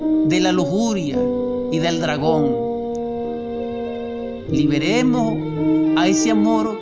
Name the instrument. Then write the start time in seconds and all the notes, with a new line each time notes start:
tuba
0.00 D#4
0.56 C#4
1.13 B3
2.22 A#3
4.47 D#3
5.56 D#4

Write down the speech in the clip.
de la lujuria y del dragón. Liberemos a ese amor